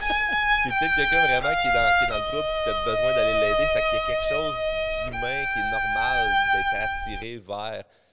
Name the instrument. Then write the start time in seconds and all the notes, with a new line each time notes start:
violin
0.00 G#5
0.69 G5
1.42 F5
2.10 D#5
5.12 G5